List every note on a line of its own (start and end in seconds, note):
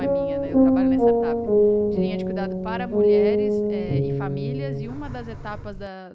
0.00 0.48 C#4
0.53 0.98 C4
0.98 1.46 A#3
1.46 1.94 G#3
1.94 2.91 F#3
2.91 3.88 G#3
3.89 4.86 C#3